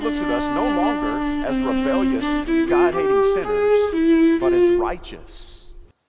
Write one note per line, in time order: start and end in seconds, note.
0.00 1.46 D4
1.47 2.20 C4
2.20 2.45 D4
2.47 2.68 E4
2.68 2.92 F4
2.92 3.41 G4
3.44 3.92 G#4
3.92 4.40 E4
4.40 4.89 F4